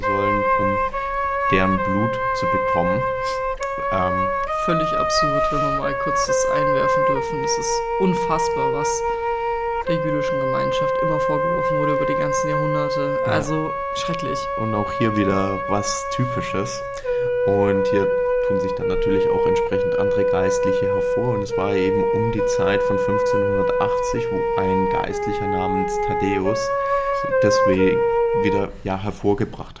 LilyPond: \new Staff \with { instrumentName = "flute" } { \time 4/4 \tempo 4 = 67 c''4 cis''4 c''2 | cis''4 dis''4. cis''8 c''4 | ais'2. c''4~ | c''2. cis''4~ |
cis''2. b'4~ | b'4 ais'4 b'2 | ais'4 b'2 ais'4 | gis'4. cis''4 c''8 ais'4 | }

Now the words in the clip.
sollen, um deren Blut zu bekommen. Ähm, Völlig absurd, wenn wir mal kurz das einwerfen dürfen. Das ist unfassbar, was der jüdischen Gemeinschaft immer vorgeworfen wurde über die ganzen Jahrhunderte. Also ja. schrecklich. Und auch hier wieder was Typisches. Und hier tun sich dann natürlich auch entsprechend andere Geistliche hervor. Und es war eben um die Zeit von 1580, wo ein Geistlicher namens Thaddäus deswegen wieder ja hervorgebracht